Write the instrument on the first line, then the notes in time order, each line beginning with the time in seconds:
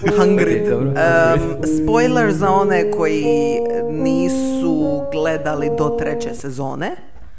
tuba
0.01 G#3
0.79 C#3
1.58 D#3
2.41 G#3
3.22 A#3
3.98 C4
4.80 C#4
5.58 A#3